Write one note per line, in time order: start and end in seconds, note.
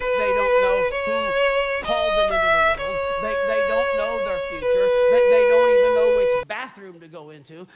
0.00 0.91 B4
0.91 1.83 C#5
1.84 2.30 D#5
2.30 2.77 E5
2.77 4.61 C#5
4.61 6.43 B4